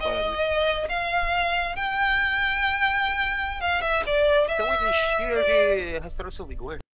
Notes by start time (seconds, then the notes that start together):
0.00 D#5
0.89 F5
1.76 G5
3.60 F5
3.81 E5
4.06 D5
4.47 E5
5.35 D5